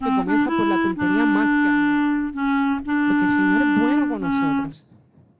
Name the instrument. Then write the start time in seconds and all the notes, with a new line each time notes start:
clarinet
0.01 C4
0.25 D4
0.47 E4
0.95 D4
2.33 C#4
2.85 D4
4.18 C#4